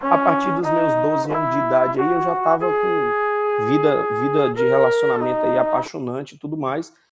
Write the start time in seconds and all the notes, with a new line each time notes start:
0.01 C#4
0.63 D#4
1.33 E4
1.98 F#4
2.60 G#4
4.55 A#4
5.20 D#4